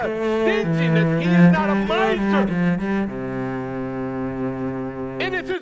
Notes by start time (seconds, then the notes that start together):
0.02 A3
0.63 E3
1.23 F3
1.56 G3
1.87 A3
2.16 G3
2.49 F3
2.78 G3
3.07 C3